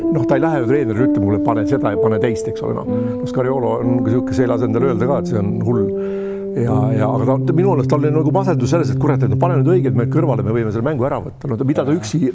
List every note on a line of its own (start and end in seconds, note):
0.00 0.95 E4
0.96 1.91 D4
1.92 2.85 A3
2.85 3.80 B3
3.81 4.76 C4
4.76 5.70 F3
5.70 6.65 G3
6.66 10.47 C3